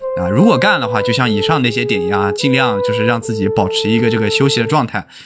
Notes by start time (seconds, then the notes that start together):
0.00 C5
0.80 B4
1.22 A4
1.63 G#4
2.39 B4
3.21 A4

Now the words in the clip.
啊，如果干的话，就像以上那些点一样，尽量就是让自己保持一个这个休息的状态。